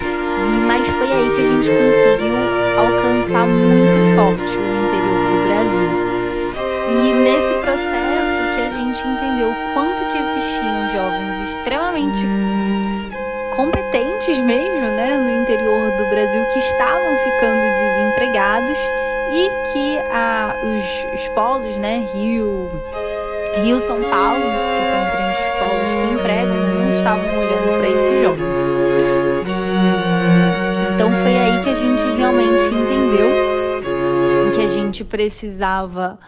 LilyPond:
<<
  \new Staff \with { instrumentName = "violin" } { \time 4/4 \tempo 4 = 55 ais'4. c''8 d''4 c''4 | ais'2 dis''4 f''4 | g''2. ais''4 | gis''1~ |
gis''1~ | gis''4 dis''4 f''2 | dis''2 cis''4 fis''4~ | fis''8 f''8 dis''8 cis''8 dis''4 cis''4 | }
  \new Staff \with { instrumentName = "violin" } { \time 4/4 f'4 g'8 a'8 ais'4 a'4 | f'2 c''4 ais'4~ | ais'1 | c''1~ |
c''1~ | c''2 cis''2~ | cis''4 c''4 gis'4 cis''4~ | cis''2 c''4 gis'4 | }
  \new Staff \with { instrumentName = "viola" } { \time 4/4 d'4 dis'4 f'4. dis'8 | d'2 g'4 f'4 | dis'1~ | dis'1~ |
dis'1~ | dis'4 gis'2 ais'4~ | ais'4 gis'8 fis'8 f'4 ais'4~ | ais'4 dis'8 f'8 fis'4 f'4 | }
  \new Staff \with { instrumentName = "cello" } { \time 4/4 ais4 dis4 ais,4 f4 | ais,2 c'4 d'4 | dis'2. g4 | gis1~ |
gis1~ | gis2 cis'8 c'8 ais8 gis8 | fis4 gis4 cis4 fis8 f8 | fis4 gis2 cis4 | }
>>